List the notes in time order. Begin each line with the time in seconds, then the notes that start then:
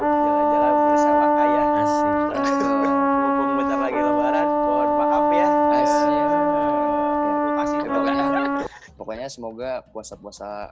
0.00 D4
2.33 C#4
3.93 D4
7.86 C#4